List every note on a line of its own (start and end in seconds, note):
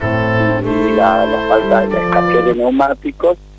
0.00 0.63 A2
0.00 0.63 C4
0.00 0.64 E4
0.00 0.61 A4
0.63 1.58 A3
0.63 1.91 E4
0.63 2.24 A4
0.63 1.90 C5
1.60 1.92 G3
1.90 2.54 F3
1.90 2.54 F4
1.90 2.54 D5
2.24 2.54 B4